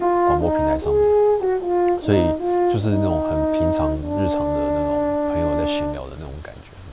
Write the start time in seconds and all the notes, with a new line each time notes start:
0.00 F4
0.40 D#4
0.81 G#4
1.40 F#4
1.60 F4
2.02 D#4
2.38 F4
2.81 D#4
4.00 D4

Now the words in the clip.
广播平台上面，所以就是那种很平常日常的那种朋友在闲聊的那种感觉，